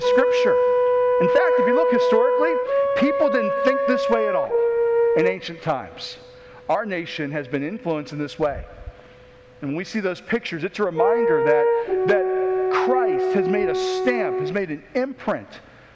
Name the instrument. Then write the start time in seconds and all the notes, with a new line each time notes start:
horn
0.00 B4
2.66 C#5
4.50 A#4
5.36 B4
10.95 A#4
11.88 F#4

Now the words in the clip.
Scripture. In fact, if you look historically, people didn't think this way at all in ancient times. Our nation has been influenced in this way. And when we see those pictures, it's a reminder that, that Christ has made a stamp, has made an imprint